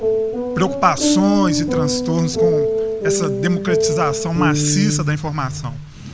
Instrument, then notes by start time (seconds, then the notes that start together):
tuba
0.00 A3
0.33 B3
0.65 C#4
1.00 D4
1.67 B3
2.34 A3
3.01 G3
3.65 A3
4.35 D3